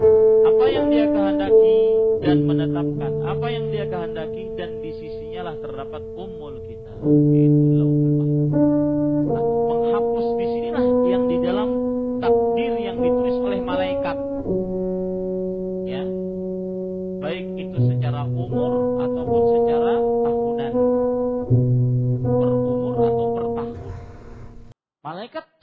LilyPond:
\new Staff \with { instrumentName = "tuba" } { \time 4/4 \tempo 4 = 81 a4 d'4 a4 d4 | a1~ | a4. d2 d'8~ | d'8 ais2 b4.~ |
b8 ais4 b4 cis'4 fis8~ | fis1 | b,4 b4 ais2 | b4 b,4 b4 ais4 | }